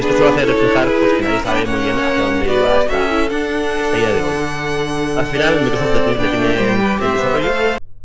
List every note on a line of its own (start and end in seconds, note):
0.00 0.42 B3
0.00 0.41 D4
0.00 0.40 G#4
0.00 0.41 B4
0.40 0.57 C#4
0.40 1.44 E4
0.40 0.81 A4
0.40 0.82 C#5
0.57 0.78 D4
0.82 1.02 E4
0.82 1.23 G#4
0.82 1.22 B4
1.02 1.22 D#4
1.22 1.44 C#4
1.22 1.45 A#4
1.22 1.42 E5
1.44 1.64 B3
1.44 1.65 D4
1.44 1.64 B4
1.44 1.54 F#5
1.54 1.64 G5
1.64 2.45 A#3
1.64 2.44 C#4
1.64 2.47 C#5
1.64 2.47 F#5
2.44 2.87 B3
2.44 2.65 F#4
2.44 2.89 B4
2.44 2.88 D5
2.68 2.86 G4
2.86 3.30 C#4
2.86 3.07 F#4
2.86 5.33 A4
2.86 3.29 E5
3.09 3.29 E4
3.29 5.34 D4
3.29 4.12 D4
3.29 6.17 F#5
4.12 5.34 D3
5.33 5.73 D4
5.33 6.17 A4
5.33 6.56 D5
5.73 6.14 C4
6.17 6.35 B3
6.17 6.57 D4
6.17 6.99 G5
6.35 6.56 A3
6.56 6.99 G3
6.56 7.39 G4
6.56 6.77 C5
6.79 7.00 B4
6.99 7.17 C4
6.99 7.78 C5
6.99 7.41 E5
7.17 7.38 B3
7.39 7.78 A3
7.39 7.78 A4
7.39 7.78 F5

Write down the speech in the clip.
esto solo hace reflejar pues que nadie sabe muy bien hacia dónde iba esta, esta idea de olla. Al final, Microsoft detiene, detiene el, el desarrollo